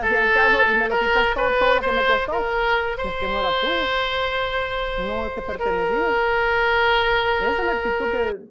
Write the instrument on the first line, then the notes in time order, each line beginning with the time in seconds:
oboe
0.02 A4
0.90 A#4
1.37 B4
1.81 C5
2.32 A#4
2.97 C5
5.59 A#4